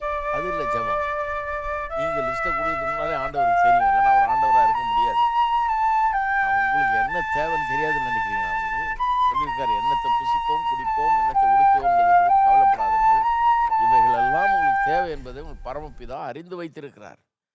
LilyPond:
\new Staff \with { instrumentName = "flute" } { \time 4/4 \tempo 4 = 127 d''1 | e''2. f''4 | g''4 a''4 ais''2 | a''4 g''2 a''4~ |
a''2. b''8. c'''16 | ais''2. a''4 | g''4 f''4 g''4 a''4 | ais''4 a''4 g''2 | }